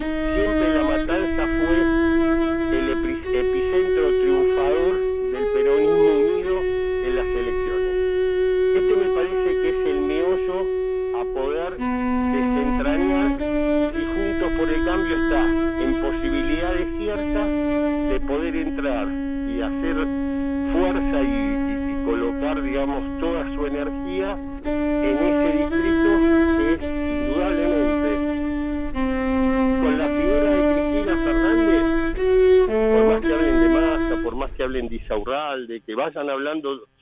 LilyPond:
\new Staff \with { instrumentName = "viola" } { \time 4/4 \tempo 4 = 56 dis'4 e'2 fis'4~ | fis'4 gis'4 fis'2~ | fis'2. b4 | cis'8 d'8 e'2. |
d'4 cis'2.~ | cis'2. d'4 | e'4 d'2 c'4 | d'4 e'4 fis'8 a8 e'4 | }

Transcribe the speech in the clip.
siempre la matanza fue el epicentro triunfador del peronismo unido en las elecciones. Este me parece que es el meollo a poder desentrañar si Juntos por el Cambio está en posibilidades ciertas de poder entrar y hacer fuerza y, colocar, digamos, toda su energía en ese distrito que es indudablemente, con la figura de Cristina Fernández, por más que hablen de Massa, por más que hablen de Isaurralde, que vayan hablando